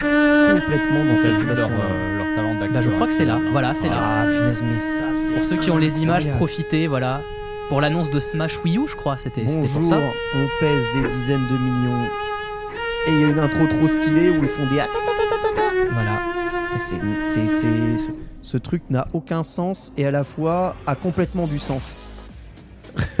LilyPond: \new Staff \with { instrumentName = "cello" } { \time 4/4 \tempo 4 = 106 d'4 dis'4. d'8 dis'4~ | dis'2. d'4 | dis'2. gis'4~ | gis'1~ |
gis'4. ais'2 gis'8~ | gis'2~ gis'8 ais'4 dis'8~ | dis'4. gis'2 fis'8 | f'2 dis'2 | }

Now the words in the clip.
Complètement dans T'as cette vu leur, euh, leur talent d'acteur Bah, je crois que c'est là. hein. Voilà, c'est là. Ah punaise, mais ça c'est. Pour ceux qui ont les images, profitez, voilà. Pour l'annonce de Smash Wii U, je crois, c'était pour ça. Bonjour, on pèse des dizaines de millions. Et il y a une intro trop stylée où ils font des. Voilà. C'est, c'est, c'est- ce, truc n'a aucun sens et à la fois a complètement du sens.